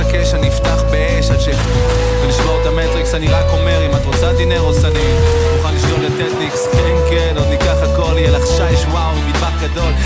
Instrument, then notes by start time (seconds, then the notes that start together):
horn
0.00 C#5
1.64 B4
3.24 C#5
4.06 B4
4.84 A#4
5.68 F#4
6.49 B4
7.32 C#5
8.07 B4